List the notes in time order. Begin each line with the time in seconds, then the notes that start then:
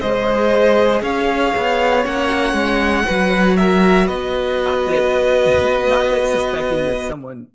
0.00 G#3 G#4 C5 D#5
1.01 C#4 C#5 F5
1.56 B3
2.03 A#3 C#4 F#5
2.53 G#3
3.05 F#3 F#4 B4
3.56 A#4 E5
4.06 B3 B4 D#5